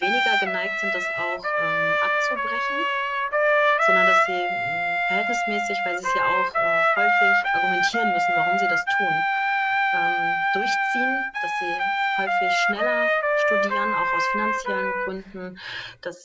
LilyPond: \new Staff \with { instrumentName = "trumpet" } { \time 4/4 \tempo 4 = 127 g''4 e''2 d''4~ | d''4 cis''2 d''4 | e''4 f''2.~ | f''8. c''4 e''4 f''4 g''16~ |
g''8. f''2 g''4~ g''16~ | g''1 | gis''4 g''4 f''4 dis''4 | d''4 c''2 b'4 | }